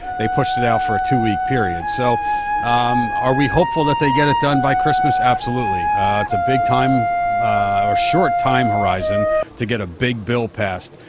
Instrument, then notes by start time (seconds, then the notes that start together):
flute
0.00 F#5
1.79 G#5
3.58 A#5
4.48 F#5
5.39 G#5
6.29 F5
8.98 D#5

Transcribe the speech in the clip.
they pushed it out for a two-week period. So Um, are we hopeful that they get it done by Christmas? Absolutely. Uh, it's a big time uh, or short time horizon to get a big bill passed.